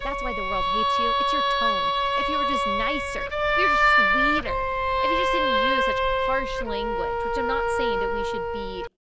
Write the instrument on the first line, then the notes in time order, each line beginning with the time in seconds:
oboe
0.00 C#5
3.30 D5
4.44 C5
6.65 A#4